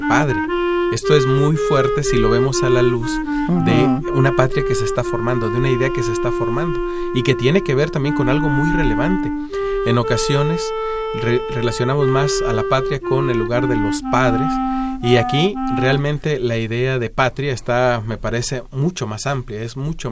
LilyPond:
\new Staff \with { instrumentName = "clarinet" } { \time 4/4 \tempo 4 = 120 d'8 dis'8 f'4 g'4 gis'4 | g'4 f'4 dis'8 d'8 c'4 | f'4 g'4 f'2~ | f'1 |
d'2. g'4 | a'1 | g'2 f'4 d'4 | c'2 b4 c'4 | }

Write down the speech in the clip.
padre. Esto es muy fuerte si lo vemos a la luz uh -huh. de una patria que se está formando, de una idea que se está formando y que tiene que ver también con algo muy relevante. En ocasiones re relacionamos más a la patria con el lugar de los padres y aquí realmente la idea de patria está, me parece, mucho más amplia, es mucho